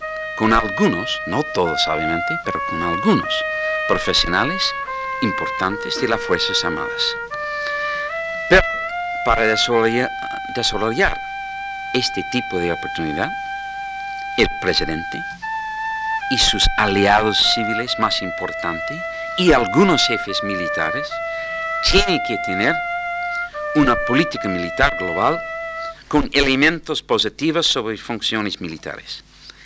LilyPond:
\new Staff \with { instrumentName = "trumpet" } { \time 4/4 \tempo 4 = 74 dis''2 f''4 cis''4 | dis''4 cis''4 c''4 ais'4~ | ais'4 d''4 e''4 f''4 | g''1~ |
g''2. a''4 | g''4. f''8 e''2 | f''4 d''4 e''4 f''4~ | f''4 d''4 e''2 | }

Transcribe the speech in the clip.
con algunos, no todos obviamente, pero con algunos profesionales importantes de las Fuerzas Armadas. Pero para desarrollar, desarrollar este tipo de oportunidad, el presidente y sus aliados civiles más importantes y algunos jefes militares tienen que tener una política militar global con elementos positivos sobre funciones militares